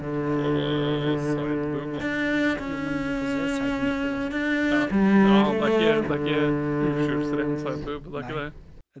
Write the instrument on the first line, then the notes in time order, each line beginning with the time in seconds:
cello
0.00 D3
2.00 D4
2.58 C#4
4.31 D4
4.90 G3
5.45 A3
6.08 D3